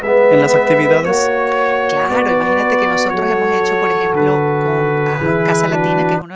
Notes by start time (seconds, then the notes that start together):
0.00 G#3 B3 B4 E5
1.04 A#3 F#4 C#5
2.08 B3 B4 D5
3.09 F#3 A4 C#5
4.12 D3 B4
5.19 E3 E4 G#4
5.67 D4 F#4